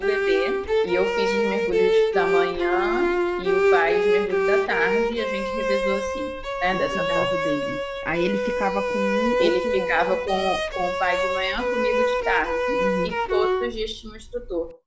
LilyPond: \new Staff \with { instrumentName = "violin" } { \time 4/4 \tempo 4 = 140 g'4. a'8 ais'2 | a'4 g'4 f'2 | g'4 gis'4 g'4 ais'4 | c''2. cis''4~ |
cis''2. b'4~ | b'1 | dis''4 cis''2 b'4~ | b'8 ais'8 b'4. ais'8 fis'4 | }